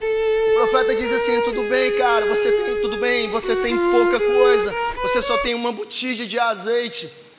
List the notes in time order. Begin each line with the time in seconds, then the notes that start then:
0.00 A4
1.02 A#4
1.52 G#4
3.43 F#4
3.69 F4
4.18 G#4
4.69 A#4
4.96 B4
5.21 C#5